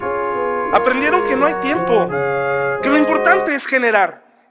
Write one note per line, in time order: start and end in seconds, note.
0.00 0.34 C#4
0.00 1.40 F4
0.00 0.70 G#4
0.00 2.08 C#5
0.34 0.69 B3
0.71 1.04 A#3
0.71 1.74 A#4
1.04 1.36 G#3
1.36 1.71 F#3
1.36 2.09 F#4
1.74 2.08 F3
1.74 2.09 C5
2.08 2.78 C#3
2.08 3.13 G#4
2.08 2.78 C#5
2.08 2.80 F5
2.78 3.48 G#3
2.78 3.48 C5
2.78 3.48 D#5
3.15 3.48 F#4